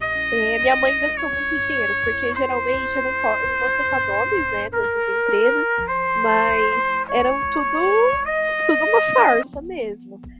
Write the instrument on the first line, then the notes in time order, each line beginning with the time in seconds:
trumpet
0.00 D#5
1.17 C#5
2.35 C5
4.72 A#4
5.87 C5
7.07 C#5
8.25 D#5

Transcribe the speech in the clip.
é, minha mãe gastou muito dinheiro, porque geralmente eu não, posso, eu não vou citar nomes, né, dessas empresas, mas eram tudo, tudo uma farsa mesmo.